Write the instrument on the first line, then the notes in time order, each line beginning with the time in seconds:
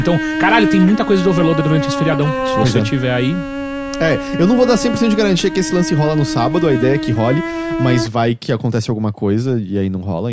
cello
0.00 D#4
0.90 C#4
2.22 C4
2.69 C#4
5.39 D#4
7.16 E4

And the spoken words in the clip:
Então, caralho, tem muita coisa de overloader durante esse feriadão. Se Pois você é. tiver aí. É, eu não vou dar 100% de garantia que esse lance rola no sábado, a ideia é que role, mas vai que acontece alguma coisa e aí não rola.